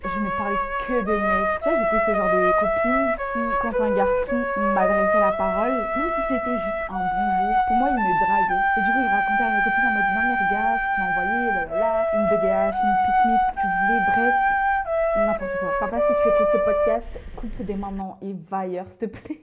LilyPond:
\new Staff \with { instrumentName = "flute" } { \time 4/4 \tempo 4 = 113 cis''2 dis''4 e''4 | dis''4 e''4 cis''4 b'4 | cis''4 dis''4 e''2~ | e''4 fis''2 a''4 |
g''1~ | g''2 e''2 | fis''4. g''2~ g''8 | e''4 cis''4 d''2 | }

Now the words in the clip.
Je ne parlais que de mecs. Tu vois, j'étais ce genre de copine qui, quand un garçon m'adressait la parole, même si c'était juste un bonjour, pour moi, il me draguait. Et du coup, je racontais à mes copines en mode non, mais regarde ce qu'il m'a envoyé, blablabla, une BDH, une pick me, tout ce que vous voulez. Bref, n'importe quoi. Papa, si tu écoutes ce podcast, coupe dès maintenant et va ailleurs, s'il te plaît.